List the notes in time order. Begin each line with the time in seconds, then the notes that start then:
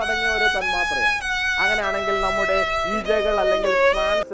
0.00 F#5
0.60 G#5
1.21 F#5
1.82 E5
3.05 D#5
3.64 C#5
3.93 D#5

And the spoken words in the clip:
അടങ്ങിയ ഒരു തന്മാത്രയാണ്. അങ്ങനെയാണെങ്കിൽ നമ്മുടെ ഇഴകൾ അല്ലെങ്കിൽ സ്ട്രാൻസ്